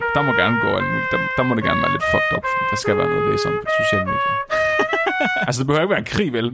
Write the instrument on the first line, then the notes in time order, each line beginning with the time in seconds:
trumpet
0.00 A#4
0.78 C5
1.61 C#5
2.00 D#5
2.43 C5
2.84 G#4
3.65 D#5
4.05 C#5
4.49 D#5
4.88 E5
5.06 F#5